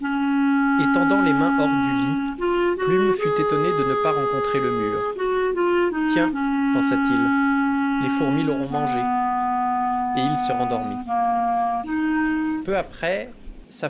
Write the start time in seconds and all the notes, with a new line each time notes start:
0.00 C#4
2.38 F4
2.76 F#4
3.17 G#4
5.15 F#4
5.54 F4
5.91 D#4
6.31 C#4
8.68 B3
11.05 A#3
11.84 D#4